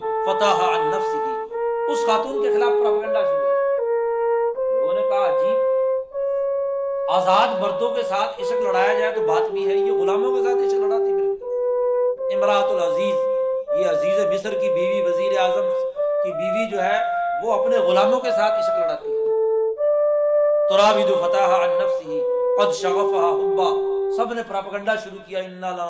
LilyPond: \new Staff \with { instrumentName = "horn" } { \time 4/4 \tempo 4 = 79 a'2 ais'4 gis'4 | cis''4 ais'4 c''2 | cis''2. b'4 | a'8 g'2~ g'8 b'4 |
c''2 d''4 c''4~ | c''4 d''8 e''8 f''4 c''4 | e''4 a'4 d''4. c''8~ | c''4 b'4 g'2 | }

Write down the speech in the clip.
فتح نفس ہی اس خاتون کے خلاف پراپگنڈا شروع ہو۔ لوگوں نے کہا، عجیب۔ آزاد مردوں کے ساتھ عشق لڑایا جائے تو بات بھی ہے، یہ غلاموں کے ساتھ عشق لڑاتی پھرتی۔ امراۃ العزیز، یہ عزیز مصر کی بیوی وزیر اعظم کی بیوی جو ہے، وہ اپنے غلاموں کے ساتھ عشق لڑاتی ہے۔ ترابید فتح نفس ہی قد شغف حبا۔ سب نے پراپگنڈا شروع کیا